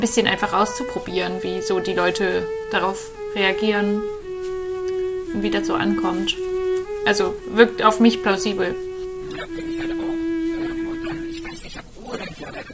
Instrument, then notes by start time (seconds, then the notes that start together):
viola
0.00 B4
1.08 A4
3.15 G#4
4.22 F#4
5.26 E4
6.33 F#4
6.84 G#4
7.39 F#4
9.47 E4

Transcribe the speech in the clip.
bisschen einfach auszuprobieren, wie so die Leute darauf reagieren und wie das so ankommt. Also wirkt auf mich plausibel. Ja, bin ich halt auch. Ähm, und dann, ich weiß ich habe Orange ja leider